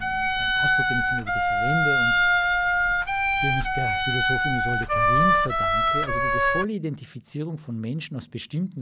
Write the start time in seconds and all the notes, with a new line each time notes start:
0.00 F#5
1.25 F5
3.06 G5
3.64 F#5
4.88 D5
5.48 E5
6.07 C#5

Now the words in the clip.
ein Ausdruck, den ich immer wieder verwende und den ich der Philosophin Isolde Karim verdanke, also diese volle Identifizierung von Menschen aus bestimmten